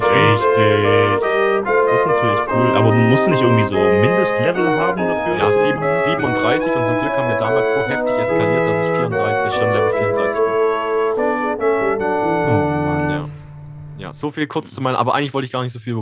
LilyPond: <<
  \new Staff \with { instrumentName = "trumpet" } { \time 4/4 \tempo 4 = 145 d''4 c''4 d''4 dis''4 | f''8 dis''8 d''4 c''4 dis''4 | c''4 dis''2 fis''4 | gis''2 e''4 fis''4 |
gis''2 fis''4. e''8~ | e''2 fis''4 d''4 | e''8 d''8 cis''2 d''4 | e''4 fis''2. | }
  \new Staff \with { instrumentName = "horn" } { \time 4/4 ais'4 c''4 ais'2 | c''4 ais'8 gis'16 ais'16 g'2~ | g'4 c''2 ais'4 | gis'8 ais'8 c''4 cis''4 b'4~ |
b'4 cis''2 b'4~ | b'2 cis''4 b'4~ | b'4 a'2~ a'8 gis'8 | a'1 | }
  \new Staff \with { instrumentName = "trombone" } { \time 4/4 f'2. g'4 | f'2 dis'2~ | dis'4 gis'2 fis'8 f'8 | dis'4 gis'2 fis'4 |
e'2. dis'4 | gis'2 fis'2 | e'2. d'4 | cis'4 d'2. | }
  \new Staff \with { instrumentName = "tuba" } { \time 4/4 ais4 a4 ais4 g4 | a4 ais4 c'2~ | c'4 gis2 dis'8 cis'8 | c'8 ais8 gis4 cis'4 dis'4 |
e'8 dis'8 cis'8 b8 a4 b4 | e2 ais4 b8 a8 | gis4 a2 b4 | a8 g8 fis8 e8 d2 | }
>>